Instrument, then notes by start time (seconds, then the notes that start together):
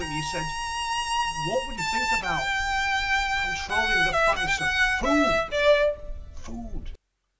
violin
0.00 A#5
1.77 A5
2.23 G5
3.69 F#5
4.12 E5
4.36 F#5
4.47 G5
4.57 F#5
5.04 E5
5.51 D5